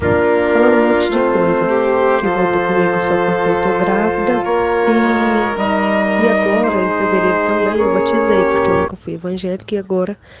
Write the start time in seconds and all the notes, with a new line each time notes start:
0.00 A#3 D4 F4 A#4
1.10 A3 C4 C5
1.68 G4
2.21 F3 F4 A4
4.44 A#3 A#4 C#5
5.01 G#3
5.55 G3 D#4 D#5
6.63 G#3 G#4 C5
7.77 A#3 C#4 C#5
8.33 G4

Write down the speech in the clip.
falando um monte de coisa, que voltou comigo só porque eu tô grávida e e agora em fevereiro também eu batizei, porque eu nunca fui evangélica e agora